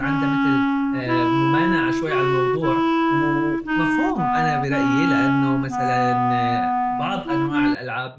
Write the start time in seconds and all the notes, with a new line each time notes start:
0.00 C#4
1.05 E4
2.06 F#4
2.59 E4
3.63 D#4
4.13 B3
4.68 C#4
5.68 B3
7.25 E4
7.49 D4